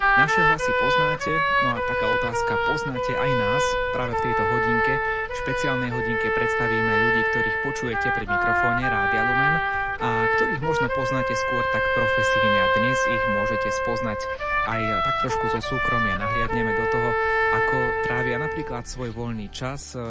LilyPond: \new Staff \with { instrumentName = "oboe" } { \time 4/4 \tempo 4 = 102 g'8 a'8 b'4 cis''4 b'4 | ais'4 b'2 a'4~ | a'4 b'4 a'2~ | a'4. g'8 f'4 g'4~ |
g'4 a'4 ais'8 c''4.~ | c''1~ | c''8 d''8 e''4 a'8 d''4 cis''8 | a'1 | }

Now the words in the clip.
Naše hlasy poznáte, no a taká otázka, poznáte aj nás? Práve v tejto hodinke, špeciálnej hodinke predstavíme ľudí, ktorých počujete pri mikrofóne Rádia Lumen a ktorých možno poznáte skôr tak profesíne a dnes ich môžete spoznať aj tak trošku zo súkromia. Nahliadneme do toho, ako trávia napríklad svoj voľný čas,